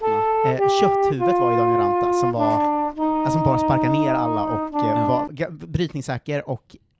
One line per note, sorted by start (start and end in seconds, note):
0.00 0.54 A4
0.54 1.13 G4
1.15 2.33 F4
2.33 2.92 D4
2.93 4.70 D#4
4.70 5.28 D4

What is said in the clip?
Ja. Eh, kötthuvudet var ju Daniel Ranta, som var, alltså, som bara sparkar ner alla och eh, Ja. var brytningssäker och